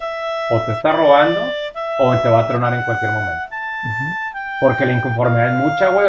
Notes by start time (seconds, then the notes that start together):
0.00 E5
0.86 D5
1.74 E5
2.61 F#5
3.50 A5
4.33 G5
5.21 F5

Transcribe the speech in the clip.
o te está robando o te va a tronar en cualquier momento. Porque la inconformidad es mucha, güey.